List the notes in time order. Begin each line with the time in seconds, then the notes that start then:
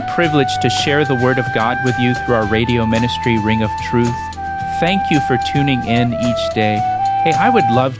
0.00 F#5
0.86 G5
2.60 A5
4.35 G5
5.85 F5
6.09 E5
6.53 F#5
6.96 G5